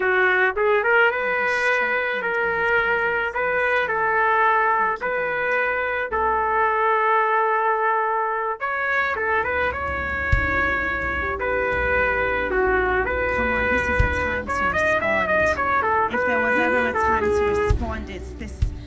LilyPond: \new Staff \with { instrumentName = "trumpet" } { \time 4/4 \tempo 4 = 108 fis'4 gis'8 ais'8 b'2 | ais'2 b'4 a'4~ | a'4 b'2 a'4~ | a'2.~ a'8 cis''8~ |
cis''8 a'8 b'8 cis''2~ cis''8~ | cis''8 b'2 fis'4 b'8~ | b'2 cis''8 dis''8 e''8 dis''8 | cis''8 a'8 b'4. a'8 gis'4 | }